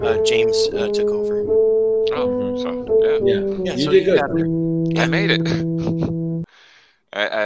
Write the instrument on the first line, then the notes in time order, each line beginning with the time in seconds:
tuba
0.00 A3
0.72 G#3
1.46 A3
2.15 B3
2.87 A3
3.20 G3
3.56 F#3
4.30 E3